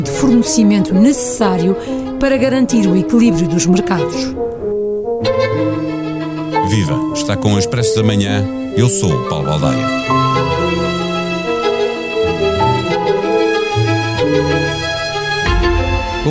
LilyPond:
\new Staff \with { instrumentName = "tuba" } { \time 4/4 \tempo 4 = 131 cis4 dis'4 cis'8 b8 ais4 | c'4 cis'4 dis'4 e'4 | f'4 c'8 ais8 gis4 ais4 | dis2. dis'8 d'8 |
c'8 ais8 a8 b8 c'4 g4~ | g4 c'4 c4 f4~ | f4 ais4. a8 g4 | f8 g8 a4 a,4 d4 | }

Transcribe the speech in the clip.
de fornecimento necessário para garantir o equilíbrio dos mercados. Viva! Está com o Expresso da Manhã. Eu sou o Paulo Baldaia. Com